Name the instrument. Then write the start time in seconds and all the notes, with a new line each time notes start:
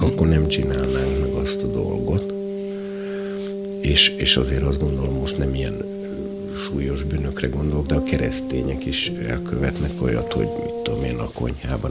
tuba
0.00 G3
7.86 C4
9.05 F3
10.16 A#3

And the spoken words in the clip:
akkor nem csinálnánk meg azt a dolgot. És, és azért azt gondolom, most nem ilyen súlyos bűnökre gondolok, de a keresztények is elkövetnek olyat, hogy mit tudom én, a konyhában